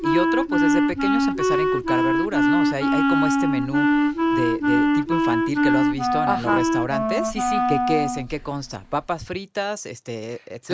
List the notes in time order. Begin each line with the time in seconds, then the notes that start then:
0.00 E4
0.47 D4
0.94 C#4
1.35 F#4
1.83 E4
2.29 D4
2.76 C#4
3.69 D4
4.13 E4
4.58 D4
5.06 E4
5.51 D4
5.95 B3
6.43 E4
6.87 A3
7.34 B3